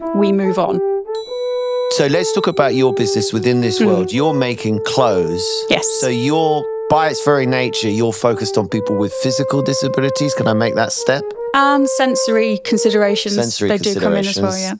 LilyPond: \new Staff \with { instrumentName = "horn" } { \time 4/4 \tempo 4 = 145 e'4 a'8 g'4 a'8 b'4~ | b'4 a'4 g'2 | fis'2 b'4 a'4~ | a'1~ |
a'1 | g'4 b'4 c''2~ | c''2~ c''8 ais'8 gis'8 ais'8 | c''2~ c''8 ais'4 a'8 | }